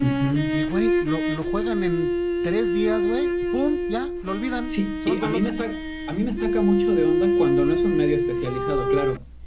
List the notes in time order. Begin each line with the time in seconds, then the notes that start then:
0.00 C#4
0.35 D#4
0.71 F4
1.06 D#4
1.41 F4
4.24 D#4
6.36 F4
8.44 G4